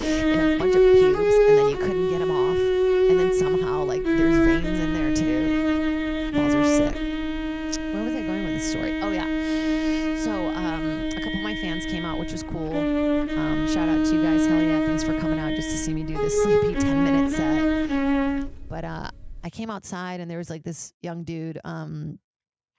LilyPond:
\new Staff \with { instrumentName = "viola" } { \time 4/4 \tempo 4 = 104 dis'4 fis'4 gis'4 fis'4~ | fis'2. e'4 | dis'2. d'4 | dis'1~ |
dis'1~ | dis'2 d'4 dis'4~ | dis'1 | gis'4 cis'4 dis'4 cis'4 | }